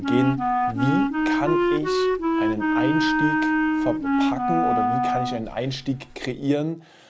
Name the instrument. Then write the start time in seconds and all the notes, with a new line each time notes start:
clarinet
0.00 C#4
0.35 B3
0.74 C#4
1.10 D#4
1.43 F4
1.81 F#4
2.19 E4
2.57 D#4
4.00 C#4
4.33 B3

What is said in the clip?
gehen. Wie kann ich einen Einstieg verpacken oder wie kann ich einen Einstieg kreieren,